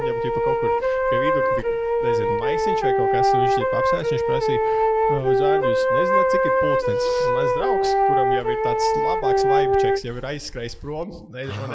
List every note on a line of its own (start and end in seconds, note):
0.00 0.80 A#4
0.81 1.61 C5
1.62 2.41 A#4
2.41 2.81 A4
2.81 3.59 G4
3.59 4.00 C5
4.02 4.40 A#4
4.40 5.20 A4
5.22 5.61 G4
5.61 6.81 C5
6.81 7.61 B4
7.61 8.41 G4
8.43 9.21 A4
9.21 10.01 G4